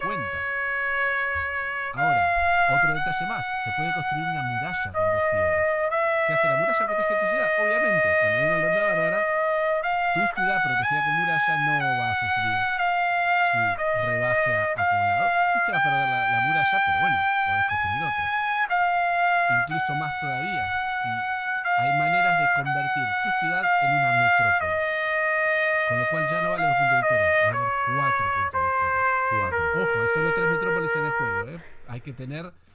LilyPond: \new Staff \with { instrumentName = "trumpet" } { \time 4/4 \tempo 4 = 61 cis''2 f''4 fis''4~ | fis''4 dis''4 e''4 dis''4~ | dis''2 f''8 fis''8 gis''4 | fis''4 f''4 dis''4 f''4 |
g''2 gis''4 f''4 | fis''2 f''4 fis''4 | f''4 dis''2 f''8 dis''8 | cis''4 c''4 ais'2 | }